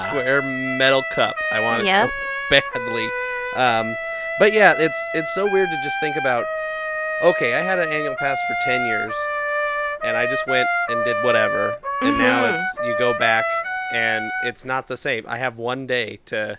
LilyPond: \new Staff \with { instrumentName = "trumpet" } { \time 4/4 \tempo 4 = 132 e''2. dis''4 | cis''2 b'2 | e''1 | g''2 dis''2~ |
dis''2 f''2 | d''2 dis''4 f''4 | d''2 cis''4 fis''4 | d''4 e''4 fis''2 | }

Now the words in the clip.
Square metal cup. I want it Yep. so badly. Um, but yeah, it's it's so weird to just think about. Okay, I had an annual pass for ten years, and I just went and did whatever, and now Mhm. it's you go back and it's not the same. I have one day to